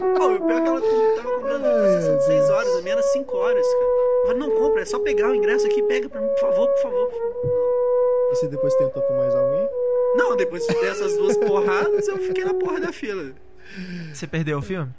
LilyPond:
\new Staff \with { instrumentName = "horn" } { \time 4/4 \tempo 4 = 148 fis'4 e'4 a'4 b'8 cis''8 | d''4 cis''4. b'8 cis''4 | b'2. a'4 | gis'2. cis''4~ |
cis''4 b'8 ais'8 b'2~ | b'4 c''4 cis''2 | b'2 ais'4 gis'4~ | gis'2 fis'2 | }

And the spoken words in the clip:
Pô, o pior é que ela tava comprando Ai, uma sessão de 6 horas, a minha era 5 horas, cara. Eu falei, não, compra, é só pegar o ingresso aqui, pega pra mim, por favor, por favor, por favor. Não. E você depois tentou com mais alguém? Não, depois dessas duas porradas, eu fiquei na porra da fila. Você perdeu o filme?